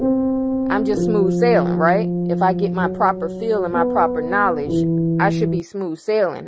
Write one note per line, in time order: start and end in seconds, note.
0.00 0.94 C4
0.95 2.79 F3
2.79 3.72 F#3
3.72 4.66 B3
4.68 5.60 E3